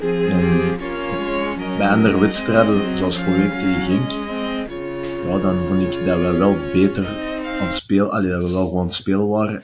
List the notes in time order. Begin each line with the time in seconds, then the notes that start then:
0.00 F3 C4 G#4
0.40 G4
0.78 A#3 C#4 F4 C#5
1.18 G#3
1.56 F#3 A#4 D#5
2.34 G#3 C4 G#4
2.74 F#3
3.11 F3 C#4 F5
3.52 F#3
3.88 G#3 D#5
4.28 C4
4.67 C#3 F4 C#5
6.22 C#4
7.01 C4 D#4 D#5
7.43 F5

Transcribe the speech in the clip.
En bij andere wedstrijden, zoals vorige week tegen Genk, ja, dan vond ik dat we wel beter aan het spelen, dat we wel gewoon aan het spelen waren.